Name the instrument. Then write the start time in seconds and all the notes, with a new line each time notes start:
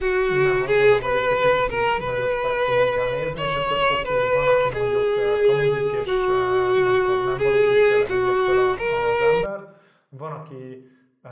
violin
0.01 F#4
0.67 G#4
1.01 B4
1.69 A#4
2.00 B4
3.37 C#5
4.04 B4
4.73 G#4
6.06 F#4
7.38 G#4
8.09 F#4
8.78 A#4